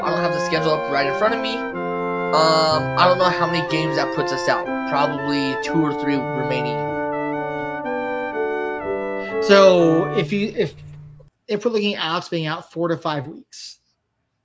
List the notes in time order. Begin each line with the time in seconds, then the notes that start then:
0.00 F3 F4 C5 G#5
0.51 A#3 C#5 G5
1.01 G3
1.26 C4 E4 C5
1.50 A#4
1.71 F3 C4 A4 F5
2.69 C3 E4 C5 G5
3.18 F4 A5
3.66 E4 G4 A#5
4.15 F4 A5
4.65 C4 E4 G5
4.91 A#4
5.14 C#4 A4 A5
5.62 D4 F#5
6.13 D3
6.87 D4
7.11 E5
7.32 C#4 F#5
7.83 B3 B4 G5
8.33 A3 F#4 F#5
8.79 G3 B4 E5
9.27 A3 C#4 A4
9.77 D3 F#4 D5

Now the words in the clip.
I don't have the schedule up right in front of me. Um, I don't know how many games that puts us out. Probably two or three remaining. So if you if if we're looking at Alex being out four to five weeks,